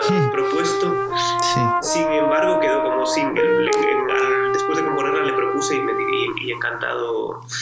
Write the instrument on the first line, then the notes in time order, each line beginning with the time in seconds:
trombone
0.00 G#4
0.34 G4
1.09 F4
1.84 D#4
3.35 A#4
3.67 G#4
4.08 G4